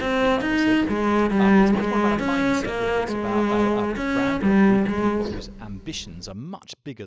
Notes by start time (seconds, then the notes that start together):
0.00 C4
0.40 D#4
0.89 G#3
1.30 G3
1.79 G#3
2.19 C#4
2.65 A#3
3.07 G#3
3.96 C#4
4.41 G3
4.87 G#3